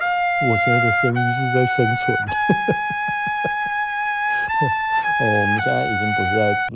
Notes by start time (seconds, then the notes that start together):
0.00 F5
1.15 F#5
2.26 G#5
4.48 A5
5.03 G#5
5.58 F#5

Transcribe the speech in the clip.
我现在的生意是在生存。哦，我们现在已经不是在，